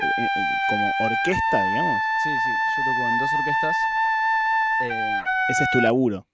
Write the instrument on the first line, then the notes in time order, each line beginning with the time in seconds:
trumpet
0.00 G5
1.31 A5
4.89 G5
5.25 F#5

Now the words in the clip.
eh, eh, como orquesta, digamos. sí, sí. Yo toco en dos orquestas. Eh, Ese es tu laburo.